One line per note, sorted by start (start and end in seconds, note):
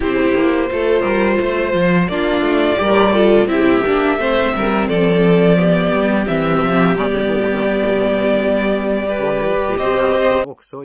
0.00 0.34 C4
0.00 0.69 E4
0.00 0.69 G4
0.00 2.07 C5
0.34 0.69 A#3
0.69 1.03 A3
0.69 2.08 F4
0.69 1.01 A4
1.01 1.38 G3
1.01 1.36 A#4
1.40 1.73 A3
1.40 2.10 C5
1.73 2.08 F3
2.07 2.41 A#3
2.07 2.76 D4
2.07 2.80 F4
2.07 3.47 D5
2.41 2.76 A3
2.76 3.45 G3
2.76 3.11 G4
2.76 3.13 A#4
3.13 3.48 F4
3.13 3.48 A4
3.45 3.80 C4
3.45 3.82 E4
3.45 4.19 G4
3.45 4.87 E5
3.85 4.17 A#3
3.85 4.18 D4
4.17 4.52 A3
4.17 5.56 C4
4.17 4.54 C5
4.55 4.89 G3
4.55 4.88 A#4
4.88 5.92 F3
4.88 5.58 A4
4.88 6.27 D5
5.56 6.26 B3
5.56 9.07 G4
5.92 6.26 G3
6.26 6.62 E3
6.26 6.96 C4
6.26 6.97 E5
6.62 6.96 F3
6.96 9.75 G3
6.96 9.06 B3
6.96 9.77 D5
9.06 10.44 G4
9.06 9.77 B4
9.77 10.44 C4
9.77 10.44 C5
9.77 10.44 D#5